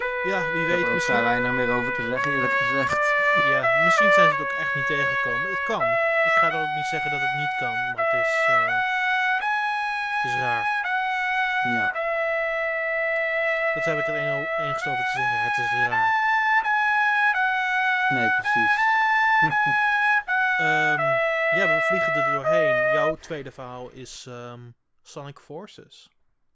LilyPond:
\new Staff \with { instrumentName = "trumpet" } { \time 4/4 \tempo 4 = 83 b'2. cis''4 | d''4 e''8 d''8 cis''2 | e''4 fis''2 e''4 | fis''4 gis''2 fis''4~ |
fis''8 e''2.~ e''8~ | e''8 fis''8 gis''4 a''4 gis''4 | fis''4. gis''8 a''4 gis''4 | fis''4 e''2 dis''4 | }